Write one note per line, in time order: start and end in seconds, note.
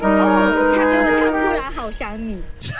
0.00 0.53 G3
0.00 1.59 D#4
0.00 0.78 A#4
0.00 0.24 D#5
0.24 0.51 C#5
0.53 1.06 G#3
0.53 1.05 B4
0.78 1.31 G#4
1.05 1.62 D#3
1.05 1.59 A#4
1.32 1.58 G4